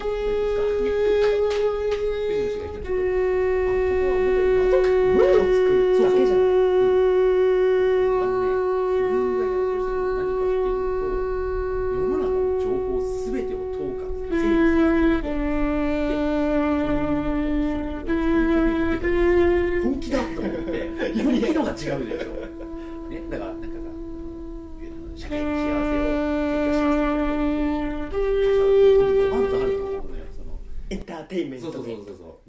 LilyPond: \new Staff \with { instrumentName = "viola" } { \time 4/4 \tempo 4 = 64 gis'2. fis'4~ | fis'1~ | fis'1~ | fis'2.~ fis'16 e'8.~ |
e'16 d'2. e'8.~ | e'16 f'4 e'2~ e'8.~ | e'2. d'4~ | d'2 g'2 | }